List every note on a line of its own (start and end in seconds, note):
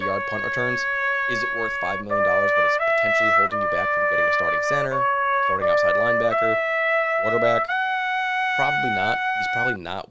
0.00 2.05 C#5
2.09 2.79 D5
2.79 3.49 E5
3.51 4.90 D5
4.90 5.60 C#5
5.60 6.30 D5
6.30 7.67 E5
7.67 9.76 F#5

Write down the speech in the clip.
yard punt returns, is it worth five million dollars when it's potentially holding you back from getting a starting center, a starting outside linebacker, a quarterback? Probably not. He's probably not